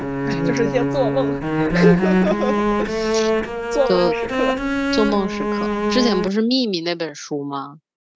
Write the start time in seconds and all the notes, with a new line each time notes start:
0.00 C#3
1.41 D#3
1.71 F3
1.98 F#3
2.28 G#3
2.86 A3
3.44 A#3
4.29 C4
4.57 C#4
5.13 G#3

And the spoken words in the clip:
哎就是一些做梦，做梦时刻。做梦时刻之前不是《秘密》那本书吗？